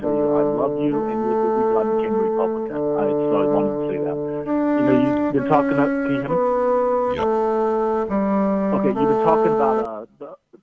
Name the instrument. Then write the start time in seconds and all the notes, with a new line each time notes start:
bassoon
0.00 D3
0.90 A3
2.69 D3
4.44 D4
5.36 C#4
6.26 B3
7.16 A3
8.09 G3
8.94 A3